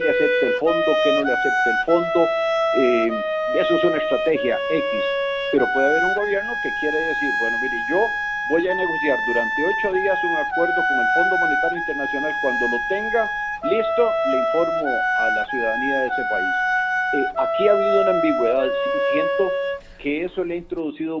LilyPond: \new Staff \with { instrumentName = "clarinet" } { \time 4/4 \tempo 4 = 97 b'4 dis''4 fis''4 e''4~ | e''4 dis''2 cis''4~ | cis''4 fis''4 gis''2~ | gis''2 a''2 |
gis''4 fis''2 gis''4~ | gis''2 e''2 | fis''4 gis''4 fis''2 | e''2 cis''2 | }